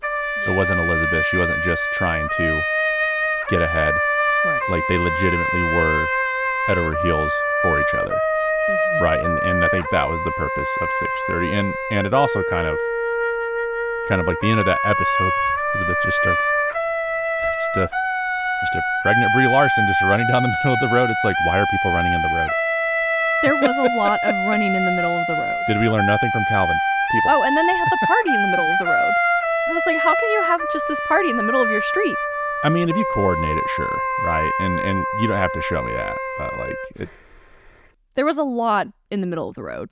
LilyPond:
\new Staff \with { instrumentName = "trumpet" } { \time 4/4 \tempo 4 = 52 d''2 dis''4 d''4 | c''2 d''4 dis''4 | d''8 c''2 ais'4.~ | ais'8 cis''4 d''4 e''4 fis''8~ |
fis''8 g''4 fis''4 g''4 e''8~ | e''8 f''2 g''4 a''8~ | a''8 g''8 f''8 e''4 d''4.~ | d''8 c''2.~ c''8 | }